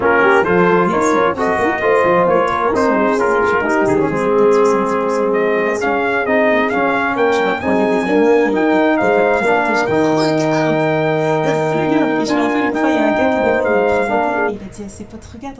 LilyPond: <<
  \new Staff \with { instrumentName = "trumpet" } { \time 4/4 \tempo 4 = 132 ais'4 c''4 cis''4 dis''4~ | dis''4 cis''4 c''4 ais'4~ | ais'8 gis'2.~ gis'16 dis''16~ | dis''8. f''4 dis''4 f''4 g''16~ |
g''8. gis''2 g''4 f''16~ | f''4.~ f''16 g''2~ g''16~ | g''2. gis''4 | g''2 f''2 | }
  \new Staff \with { instrumentName = "horn" } { \time 4/4 f'8 g'8 a'4 ais'4 a'8 ais'8 | c''4. ais'4 gis'4. | g'4 gis'2.~ | gis'2.~ gis'8. ais'16~ |
ais'8. gis'4 ais'2 c''16~ | c''8. ais'2.~ ais'16~ | ais'1~ | ais'4 c''2 ais'8 gis'8 | }
  \new Staff \with { instrumentName = "trombone" } { \time 4/4 cis'4 f'2 fis'4 | f'2 dis'4 f'4 | dis'8. cis'16 c'2.~ | c'8. cis'4 dis'4 cis'4~ cis'16~ |
cis'8. dis'4 ais4 dis'4~ dis'16~ | dis'8. d'4 dis'2~ dis'16~ | dis'2. f'4 | dis'2. d'4 | }
  \new Staff \with { instrumentName = "tuba" } { \time 4/4 ais4 f4 dis'8 cis'8 c'8 ais8 | a8 f8 ais4 c'4 cis'8 ais8 | dis'8 dis8 gis2.~ | gis8. cis'4 c'4 cis'4 ais16~ |
ais8. c'4 d'4 dis'4 gis16~ | gis8. ais4 dis2~ dis16~ | dis2 dis'4 d'4 | dis'8 d'8 c'8 ais8 gis4 ais4 | }
>>